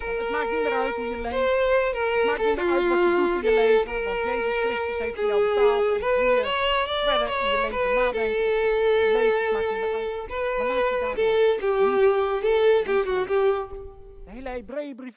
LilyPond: \new Staff \with { instrumentName = "violin" } { \time 4/4 \tempo 4 = 140 ais'2. c''4~ | c''8 ais'4 a'8 f'2 | a'4 ais'2. | gis'2 b'4 cis''4 |
d''4 cis''4 b'4 a'4~ | a'1 | b'2 a'4 g'4~ | g'4 a'4 g'8 fis'8 g'4 | }